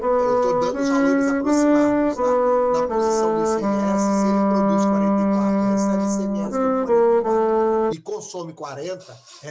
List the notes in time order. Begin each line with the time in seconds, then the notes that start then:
0.00 B3
0.72 C#4
1.43 D4
2.16 B3
2.88 A3
3.60 G3
6.50 C4
6.86 A#3
7.22 A3